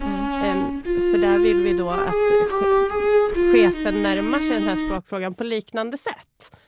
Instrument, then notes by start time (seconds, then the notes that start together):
viola
0.00 C#4
0.85 F4
1.90 G4
2.08 G#4
2.50 G4
2.89 G#4
3.35 F4
3.73 D#4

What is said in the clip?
Mm. För där vill vi då att chefen närmar sig den här språkfrågan på liknande sätt.